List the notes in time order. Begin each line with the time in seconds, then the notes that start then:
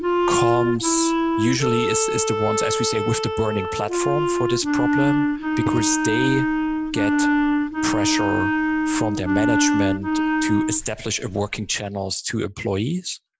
0.00 F4
0.80 E4
1.58 A4
3.88 F4
4.62 D4
5.39 D#4
6.92 D4
7.70 D#4
9.22 D4
10.00 D#4